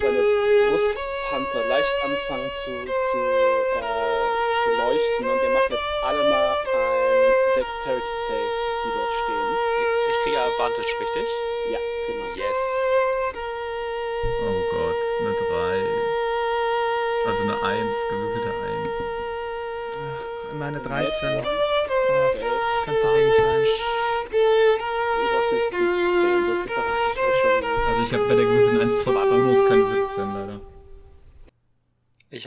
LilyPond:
\new Staff \with { instrumentName = "violin" } { \time 4/4 \tempo 4 = 63 gis'4 cis''2 c''4 | ais'4. c''8 d''4 c''4 | ais'1~ | ais'4 c''4 ais'2~ |
ais'1~ | ais'2 dis''8 d''8 c''8 ais'8 | a'4 ais'8 a'8 ais'4 f'4 | ais'8 c''8 ais'8 gis'4 g'4. | }